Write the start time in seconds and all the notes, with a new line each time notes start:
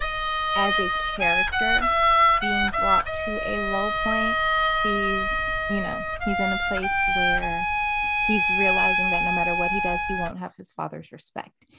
0.00 D#5
1.19 G#5
1.52 F#5
1.81 E5
2.40 F#5
2.72 E5
3.05 D#5
6.20 F5
6.82 G5
7.41 G#5